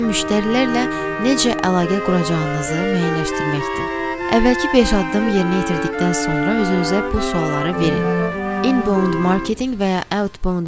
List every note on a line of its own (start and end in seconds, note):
0.00 1.78 D#3
0.00 1.78 D#4
0.00 1.78 G4
0.00 2.39 D#5
1.78 2.37 C4
1.78 2.67 G#4
1.78 2.68 C5
2.38 2.97 D4
2.38 2.98 F5
2.67 2.97 A#4
2.67 3.26 A#4
2.97 3.56 D#4
2.97 4.16 G4
2.97 3.31 G5
3.26 3.56 C5
3.26 3.57 A5
3.57 4.18 E4
3.57 3.88 C#5
3.57 4.17 A#5
3.88 5.22 C5
4.16 4.76 F4
4.16 4.77 A5
4.76 5.35 C4
4.76 5.34 D#4
4.76 5.92 G5
5.22 5.34 A#4
5.34 5.94 C#4
5.34 5.93 E4
5.34 6.53 A4
5.92 6.53 D4
5.92 7.13 D4
5.92 7.11 F5
6.56 7.12 B3
6.56 7.72 G4
7.12 7.72 C4
7.12 7.99 C4
7.12 7.72 E5
7.72 8.31 F3
7.72 8.31 A4
7.72 8.91 D5
7.99 8.14 B3
8.16 8.31 A3
8.32 8.92 G3
8.32 8.92 B3
8.32 9.50 G4
8.92 9.53 C3
8.92 9.52 E4
8.92 9.52 C5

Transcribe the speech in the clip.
müştərilərlə necə əlaqə quracağınızı müəyyənləşdirməkdir. Əvvəlki 5 addım yerinə yetirdikdən sonra özünüzə bu sualları verin inbound marketing və ya outbound